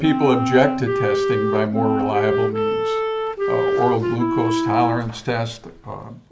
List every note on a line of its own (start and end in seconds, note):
0.00 0.83 C4
0.83 1.67 G4
1.70 2.11 C4
2.11 2.52 G4
2.52 3.35 A4
3.36 3.99 G4
3.99 4.17 F4
4.17 5.00 E4